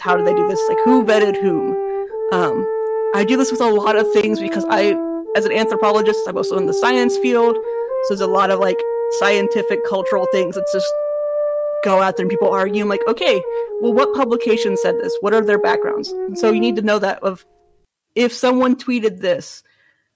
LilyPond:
\new Staff \with { instrumentName = "horn" } { \time 4/4 \tempo 4 = 114 gis'4 a'4 g'2 | a'2. gis'4 | e'2 a'2 | g'2 a'8 ais'8 c''8 a'8 |
ais'2. c''4 | d''2. ais'4 | gis'8 ais'8 c''8 ais'8 gis'4 ais'4~ | ais'4 gis'4. fis'8 f'4 | }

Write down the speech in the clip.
How did they do this? Like who vetted whom? Um, I do this with a lot of things because I as an anthropologist, I'm also in the science field. So there's a lot of like scientific, cultural things. It's just go out there and people argue. I'm like, okay, well, what publication said this? What are their backgrounds? And so you need to know that of if someone tweeted this,